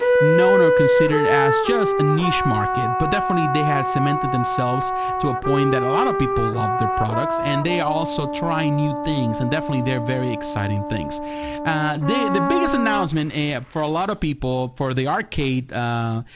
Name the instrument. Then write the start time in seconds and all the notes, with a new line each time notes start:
trombone
0.00 B4
1.10 A4
1.65 G4
2.21 F#4
5.43 G4
6.53 F#4
7.11 E4
7.65 D4
12.00 C#4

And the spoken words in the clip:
known or considered as just a niche market, but definitely they had cemented themselves to a point that a lot of people love their products, and they also try new things, and definitely they're very exciting things. Uh, they, the biggest announcement uh, for a lot of people for the arcade uh,